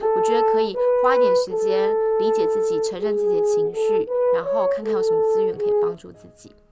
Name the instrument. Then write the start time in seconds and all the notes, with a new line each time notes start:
horn
0.00 A4
0.74 B4
1.49 A4
2.98 G#4
3.73 A4
4.07 B4
4.42 C#5
4.82 A4
5.56 G#4